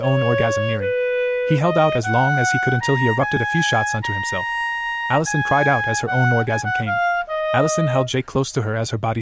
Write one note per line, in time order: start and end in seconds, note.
0.00 0.79 C#5
0.79 1.60 B4
1.60 2.00 D#5
2.02 2.80 F#5
2.80 3.19 A#5
3.19 4.00 G#5
4.01 5.22 A#5
5.24 6.05 G#5
6.05 6.45 F#5
6.46 6.63 G#5
6.63 6.83 F#5
6.85 7.25 F5
7.26 8.07 D#5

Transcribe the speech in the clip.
own orgasm nearing. He held out as long as he could until he erupted a few shots onto himself. Allison cried out as her own orgasm came. Allison held Jake close to her as her body